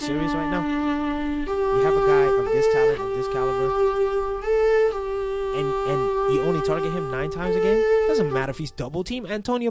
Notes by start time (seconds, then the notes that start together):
0.00 D4
1.47 G4
2.46 A4
2.97 G4
4.42 A4
4.92 G4
7.43 A4
8.30 G4